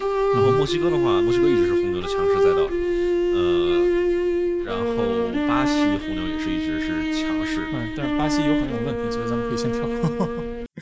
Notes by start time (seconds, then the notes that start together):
0.00 G4
0.67 F4
2.02 G4
2.69 F4
4.67 A#3
5.33 D4
6.00 D#4
8.01 D4
8.68 A#3